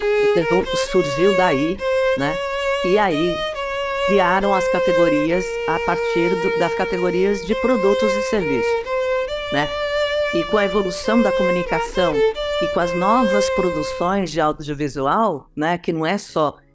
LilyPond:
\new Staff \with { instrumentName = "violin" } { \time 4/4 \tempo 4 = 136 gis'4 ais'8 c''8 cis''2 | c''4 cis''2 dis''4 | cis''2 c''2 | ais'1~ |
ais'4 c''2 ais'4 | c''4 d''2.~ | d''4 c''4. ais'8 c''8 a'8 | d''4 c''2. | }